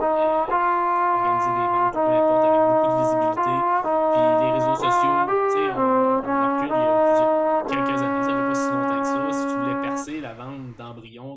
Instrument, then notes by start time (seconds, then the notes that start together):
trombone
0.00 D#4
0.50 F4
1.94 D#4
3.36 F4
3.83 D#4
4.81 F4
5.27 G4
5.74 C4
6.23 C#4
6.68 D#4
7.67 C#4